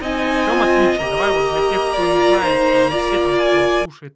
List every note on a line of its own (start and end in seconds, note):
0.00 0.95 C4
0.00 0.49 D#4
0.00 1.92 D#5
0.00 0.98 G#5
0.50 0.98 F4
0.95 3.85 A#3
0.95 1.98 G4
0.95 3.38 A#5
1.92 2.42 F4
1.92 2.41 D5
2.42 2.91 D#4
2.42 2.90 C5
2.90 3.85 F4
2.90 3.85 D5
3.38 3.85 G#5